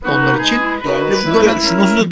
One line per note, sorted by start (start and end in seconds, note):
0.01 0.20 B3
0.01 0.59 D#4
0.01 0.37 F#4
0.01 1.23 B4
0.20 0.40 A#3
0.37 0.82 G#3
0.37 0.78 G#4
0.59 0.79 E4
0.80 1.22 D#3
0.80 1.22 F#4
0.80 1.61 B4
1.22 1.62 C#2
1.22 2.01 E4
1.22 2.01 E5
1.62 2.01 C#4
1.62 2.01 A#4